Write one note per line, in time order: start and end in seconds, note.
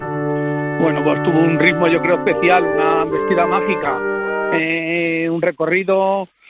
0.00 1.53 D3
0.00 4.23 D4
0.00 2.29 F#4
0.00 2.28 A4
1.53 1.91 D4
1.91 2.30 C4
2.28 2.69 A#3
2.28 3.06 G4
2.28 3.05 D5
2.72 3.08 A3
3.06 3.43 G3
3.06 3.83 A4
3.06 3.84 C5
3.43 3.82 F#3
3.84 4.60 G3
3.84 4.60 G4
3.84 4.60 A#4
4.26 4.60 D#4